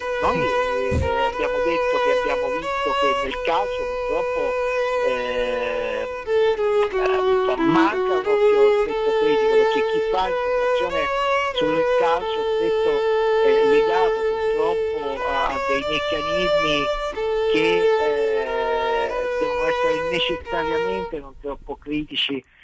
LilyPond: \new Staff \with { instrumentName = "violin" } { \time 4/4 \tempo 4 = 91 b'4. ais'8 b'2 | cis''4 b'2.~ | b'4. a'8 gis'8 fis'4 e'8 | fis'8 gis'4 a'2 b'8~ |
b'8 cis''4 b'4 a'4.~ | a'2. b'8 cis''8 | d''2 a'2 | ais'4 b'2 ais'4 | }